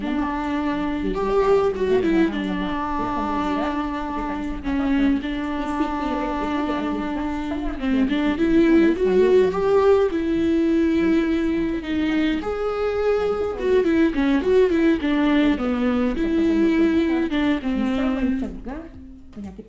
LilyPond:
\new Staff \with { instrumentName = "viola" } { \time 4/4 \tempo 4 = 104 d'2 g'4 fis'8 e'8 | d'1 | cis'4 d'2.~ | d'4. c'8 d'8 e'4 fis'8~ |
fis'8 g'4 e'2~ e'8~ | e'8 dis'4 gis'2 fis'8 | e'8 cis'8 fis'8 e'8 d'4 b4 | e'2 d'8 c'4. | }